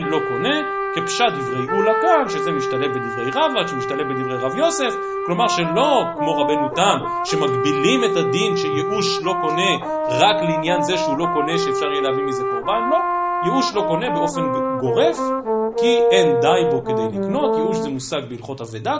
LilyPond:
\new Staff \with { instrumentName = "trombone" } { \time 4/4 \tempo 4 = 107 g'2. a'4 | g'1~ | g'4. f'8 e'4 d'4 | e'8 f'8 g'2.~ |
g'8 f'4 dis'4. d'8 dis'8 | f'8 g'2 f'4.~ | f'8 dis'8 d'8 c'4 ais8 c'8 a8 | ais2 a8 g8 a4 | }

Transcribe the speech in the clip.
לא קונה כפשט דברי אולה כאן, שזה משתלב בדברי רבא, שמשתלב בדברי רב יוסף, כלומר שלא כמו רבנו תם, שמגבילים את הדין שייאוש לא קונה רק לעניין זה שהוא לא קונה שאפשר יהיה להביא מזה קורבן, לא, ייאוש לא קונה באופן גורף, כי אין די בו כדי לקנות, ייאוש זה מושג בהלכות אבדה,